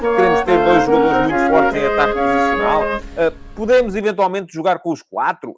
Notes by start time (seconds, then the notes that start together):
0.00 A#3 C#5 F5
0.24 F#5
0.45 A3 F4 C5 F5
0.65 D#4
0.85 A#3 C#4 A#4 F#5
1.08 C4 D#4
1.27 C#4 F4 G#4 F5
1.49 F#4 A#4
1.70 G#3 G#4 C5 D#5
2.14 C#4 C#5 F5
2.56 G#3 D#5
2.79 C5